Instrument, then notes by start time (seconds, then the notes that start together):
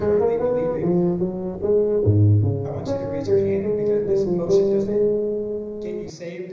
tuba
0.00 G#3
0.19 A#3
0.39 B3
0.82 F3
1.19 F#3
1.62 G#3
2.05 G#2
2.42 C#3
2.86 C#4
3.26 G3
3.62 G#3
4.07 G3
4.26 F3
4.47 G3
4.86 G#3